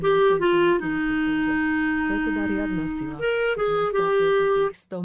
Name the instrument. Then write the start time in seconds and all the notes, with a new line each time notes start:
clarinet
0.01 G4
0.39 F4
0.79 D#4
3.18 A#4
3.56 G#4
3.92 G4